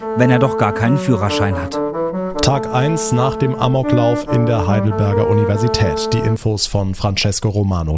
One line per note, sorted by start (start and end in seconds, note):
0.00 0.83 A3
0.83 1.25 F#3
1.27 1.48 D3
1.49 1.70 C#3
1.71 1.91 D3
1.91 2.12 E3
2.12 2.33 F#3
2.33 2.51 D3
2.51 3.79 A3
3.82 4.24 D4
4.25 4.67 D3
4.67 4.88 G3
4.88 5.09 A3
5.09 5.52 A#3
5.52 6.36 A3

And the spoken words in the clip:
wenn er doch gar keinen Führerschein hat. Tag 1 nach dem Amoklauf in der Heidelberger Universität. Die Infos von Francesco Romano.